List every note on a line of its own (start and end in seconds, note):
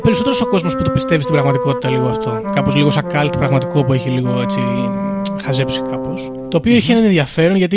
0.00 0.60 B3
0.61 1.21 C4
1.21 1.81 B3
1.81 2.41 A3
2.42 3.01 G3
3.01 4.21 F3
4.22 5.42 G3
5.42 6.62 C3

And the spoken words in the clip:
περισσότερος ο κόσμος που το πιστεύει στην πραγματικότητα λίγο αυτό. Κάπως λίγο σαν cult πραγματικό που έχει λίγο έτσι χαζέψει κάπως. Το οποίο έχει ένα ενδιαφέρον γιατί